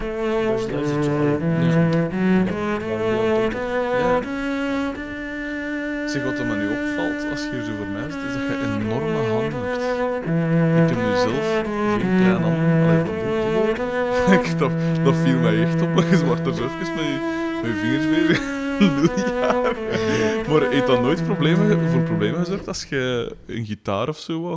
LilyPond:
\new Staff \with { instrumentName = "cello" } { \time 4/4 \tempo 4 = 85 a4 d4 e4 fis8 gis8 | a4 b4 cis'4 d'4~ | d'2.~ d'8 cis'8~ | cis'8 a4 b4 e4 b8 |
a8 gis8 fis8 e4 a4 b8~ | b8 e2. e'8~ | e'4 dis'4 cis'4 b4 | a4 b4 e2 | }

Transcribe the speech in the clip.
dat, is, dat is het zo. Allee, een Ja. beetje hoe, dat we, hoe dat we nu aan het denken zijn. Ja, ja. Plaat. Ja. Zeg, wat er me nu opvalt als je hier zo voor mij zit, is dat je enorme handen hebt. Ik heb nu zelf geen kleine handen. Allee, van... Vind, vind je dat? Ik- dat, dat viel mij echt op. Je wordt er zo even met je, met je vingers bezig. Een miljard. Maar heeft dat nooit problemen, voor problemen gezorgd als je een gitaar of zo wou